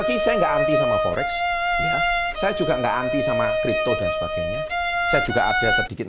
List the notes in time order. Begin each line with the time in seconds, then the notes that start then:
0.00 D#5
1.16 F5
2.34 D#5
4.69 F5
5.29 F#5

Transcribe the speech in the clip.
lagi saya nggak anti sama forex, ya. Saya juga nggak anti sama kripto dan sebagainya. Saya juga ada sedikit